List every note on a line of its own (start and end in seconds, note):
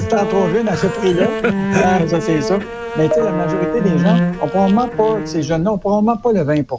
0.00 0.55 A3
0.55 1.13 A#3
1.13 1.42 A3
1.45 2.02 G3
2.02 2.61 A3
2.62 3.18 A#3
3.18 3.77 D#3
3.78 4.33 F3
4.33 4.92 A#3
4.92 5.51 D#3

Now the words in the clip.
C'est en trouves une à ce prix-là. Ah, ça, c'est ça. Mais tu sais, la majorité des gens ont probablement pas, ces jeunes-là n'ont probablement pas le 20